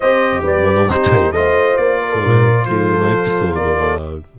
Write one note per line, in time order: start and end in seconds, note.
0.00 0.43 C4
0.00 0.89 G4
0.00 0.42 C5
0.00 0.43 D#5
0.42 0.87 G3
0.42 0.86 B4
0.42 0.91 D5
0.88 1.10 C4
0.88 1.34 D#4
0.88 1.35 G4
0.88 1.32 C5
1.12 1.32 A#3
1.32 1.76 A3
1.32 3.98 F4
1.32 2.00 C5
1.32 1.76 D#5
1.76 2.21 A#3
1.76 2.65 D5
2.00 2.10 A#4
2.10 2.20 A4
2.20 2.65 A#2
2.20 2.65 A#4
2.65 3.54 F3
2.65 3.54 A4
2.65 3.54 C5
3.54 3.98 A#3
3.54 3.76 A#4
3.54 3.98 D5
3.79 3.98 A4